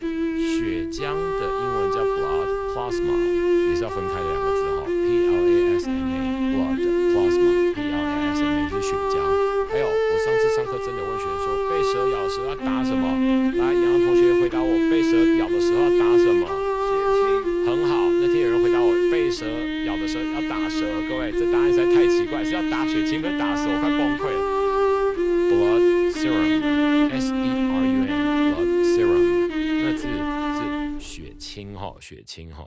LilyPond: \new Staff \with { instrumentName = "viola" } { \time 4/4 \tempo 4 = 62 e'4 g'2 f'4 | g'4 f'4 c'4 f'4 | d'4 g'4 a'4 g'4~ | g'4 c'4 f'4 e'4 |
f'4 g'4 f'2 | dis'2 f'4 dis'4 | d'4 g'4 f'4 dis'8 d'8 | c'4 d'8 f'4 dis'8 d'4 | }